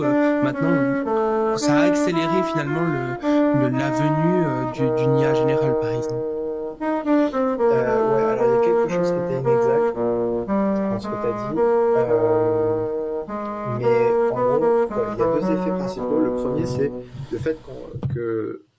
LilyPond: \new Staff \with { instrumentName = "bassoon" } { \time 4/4 \tempo 4 = 113 d'4 cis'4 a4 d'4 | e'4 f'4 d'4 dis'4~ | dis'4 dis2.~ | dis8. dis'8 d'8 c'8 ais8 a4 ais16~ |
ais8. f4 ais4 ais,4 g16~ | g8. gis4 ais4 dis4~ dis16~ | dis4 gis4 ais4 b8 ais8 | gis8 e8 fis4 b,2 | }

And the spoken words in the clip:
euh, maintenant, ça a accéléré finalement le, le la venue euh, du, d'une IA générale, par exemple. Euh, ouais, alors il y a quelque chose qui était inexact dans ce que tu as dit. Euh, mais en gros, ouais, il y a deux effets principaux. Le premier, c'est le fait qu'on, que